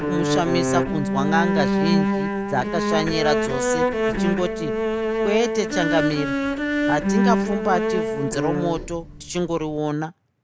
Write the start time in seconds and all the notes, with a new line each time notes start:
0.00 D3
0.43 C3
0.86 G3
2.63 G#3
3.09 A3
3.50 B3
3.92 A3
4.15 G3
4.39 A3
5.70 D4
6.14 C#4
6.57 D4
7.03 G3
7.45 A3
8.32 D3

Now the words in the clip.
kumushamisa kunzwa ng'anga zhinji dzaakashanyira dzose dzichingoti kwete changamire. Hatingapfumbati bvunze romoto tichingoriona.